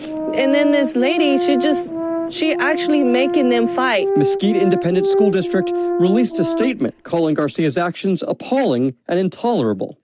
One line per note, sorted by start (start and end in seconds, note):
0.00 0.94 D#4
0.94 1.86 F4
1.86 2.33 E4
2.34 3.95 F4
3.95 4.40 G4
4.40 4.87 F4
4.89 5.35 G4
5.39 6.29 F4
6.29 6.76 E4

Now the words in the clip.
And then this lady, she just, she actually making them fight. Mesquite Independent School District released a statement calling Garcia's actions appalling and intolerable.